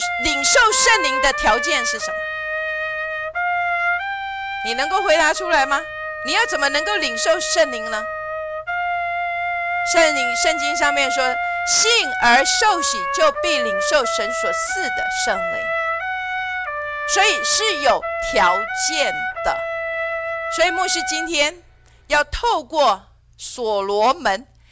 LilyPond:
\new Staff \with { instrumentName = "trumpet" } { \time 4/4 \tempo 4 = 90 f''4 c''4 d''4 dis''4~ | dis''4 f''4 g''2 | dis''1~ | dis''4 f''2.~ |
f''2 fis''4 cis''4 | d''4 e''4 fis''4 e''4 | fis''4 d''2 e''4 | fis''4 e''2 fis''4 | }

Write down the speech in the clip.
领受圣灵的条件是什么？你能够回答出来吗？你要怎么能够领受圣灵呢？圣灵圣经上面说：“信而受洗，就必领受神所赐的圣灵。”所以是有条件的。所以牧师今天要透过所罗门，